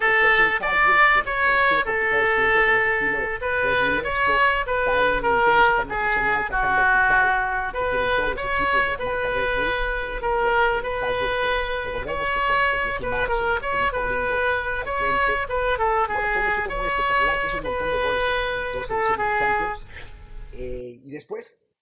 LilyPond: \new Staff \with { instrumentName = "oboe" } { \time 4/4 \tempo 4 = 97 a'4 d''4 cis''4 a'4~ | a'4. b'4 cis''4 b'8~ | b'8 ais'4 gis'4 fis'4.~ | fis'8 b'4 cis''4 b'4.~ |
b'8 ais'4 b'2 cis''8~ | cis''4 b'8 ais'8 cis''8 b'4. | cis''4 b'8 a'8 gis'4 cis''4~ | cis''8 b'2 a'8 gis'4 | }